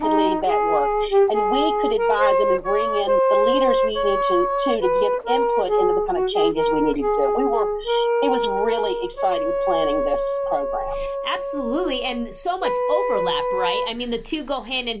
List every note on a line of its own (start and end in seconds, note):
0.00 0.43 D#4
0.45 1.08 G#4
1.08 1.29 G4
1.30 1.95 G#4
1.95 2.17 A#4
2.17 2.60 C5
2.62 3.05 C#5
3.05 3.92 C5
3.92 4.78 C#5
4.78 5.22 B4
5.23 5.65 A#4
5.65 6.08 G#4
6.10 6.31 F#4
6.31 6.53 G#4
6.53 6.96 A#4
6.97 7.84 G#4
7.84 9.14 A#4
9.14 12.60 C#5
12.60 13.90 B4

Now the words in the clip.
could lead that work. And we could advise them and bring in the leaders we need to, to, to give input into the kind of changes we needed to do. We were, it was really exciting planning this program. Absolutely. And so much overlap, right? I mean, the two go hand in